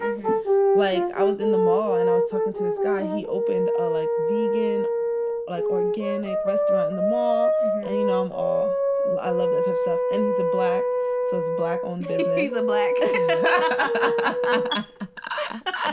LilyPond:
\new Staff \with { instrumentName = "horn" } { \time 4/4 \tempo 4 = 130 ais'8 a'8 g'4 f'8 g'8 a'4 | ais'4 a'8 gis'8 g'8 dis'8 ais'4~ | ais'1 | gis'4 cis''8 dis''8 d''4 dis''4~ |
dis''4 b'4 cis''2 | b'1~ | b'2 cis''4 b'4~ | b'2 ais'4 b'4 | }